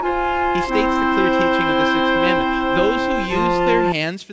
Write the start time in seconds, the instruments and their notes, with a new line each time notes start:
0.00 clarinet F4, bassoon F4, oboe C5, flute G#5
0.67 bassoon C4, clarinet E4, flute G5
3.29 bassoon F3, clarinet F4, flute A5